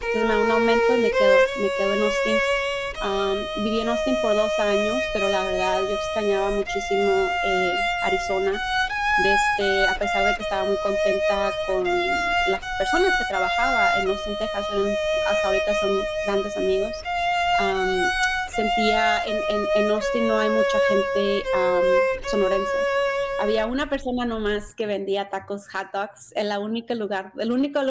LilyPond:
\new Staff \with { instrumentName = "violin" } { \time 4/4 \tempo 4 = 81 ais'4. c''8 cis''2 | dis''1~ | dis''4 f''2~ f''8 fis''8 | gis''4 fis''8 f''8 dis''2 |
f''4 fis''4 f''4 dis''4~ | dis''2. f''4 | fis''4 f''4 dis''4 cis''4~ | cis''4 c''4 cis''2 | }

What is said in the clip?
entonces me da un aumento y me quedo, me quedo en Austin. Um, viví en Austin por dos años, pero la verdad yo extrañaba muchísimo eh, Arizona este, a pesar de que estaba muy contenta con las personas que trabajaba en Austin, Texas, eran, hasta ahorita son grandes amigos. sentía en, en, en, Austin no hay mucha gente sonorense. Había una persona nomás que vendía tacos hot dogs, en la lugar, el único, la